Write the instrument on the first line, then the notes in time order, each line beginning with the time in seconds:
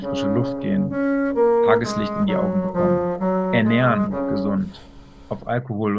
bassoon
0.00 C#3
0.89 C#4
1.34 A#3
1.83 G#3
2.26 F#3
2.73 F3
3.19 F#3
3.63 G#3
4.10 C#3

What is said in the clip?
frische Luft gehen, Tageslicht in die Augen bekommen, ernähren, gesund, auf Alkohol